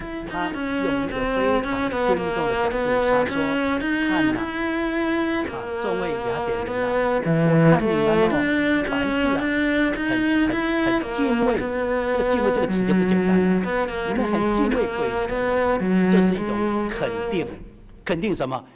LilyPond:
\new Staff \with { instrumentName = "cello" } { \time 4/4 \tempo 4 = 110 e'8 dis'8 cis'4 c'4 cis'8 b8 | ais4 b4 cis'4 dis'4 | e'2 ais2~ | ais16 b4 e4 a4 d'8.~ |
d'16 cis'4 d'4 dis'4 e'8.~ | e'16 ais4 b2 fis8.~ | fis4 b8 ais8 gis4 ais4 | b4 fis4 gis4 ais4 | }